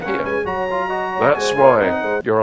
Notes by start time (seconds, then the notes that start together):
0.00 A#3 C#4 A#4 F#5
0.21 G#3 B4 G#5
0.44 F#3 F#4 C#5 A#5
0.70 F4
0.87 F#4 D#5
1.12 C#5
1.34 G#3 C5 G#5
1.56 A#3 F4 C#5
1.79 C4 D#4 D#5 F#5
2.01 G#3 C5